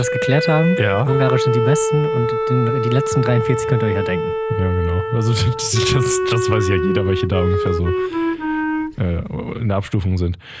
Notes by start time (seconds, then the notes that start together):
0.00 B4
1.05 A4
5.72 F#4
7.29 G#4
7.82 F#4
8.09 E4
8.36 D#4